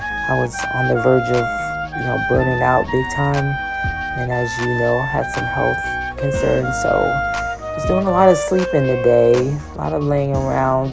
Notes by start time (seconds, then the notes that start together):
0.00 G#5
0.52 G5
0.94 F5
1.91 G5
2.37 A5
2.86 A#5
3.34 G5
4.29 A5
5.19 G5
6.16 C5
6.62 F5
7.60 D#5
8.03 D5
8.50 C5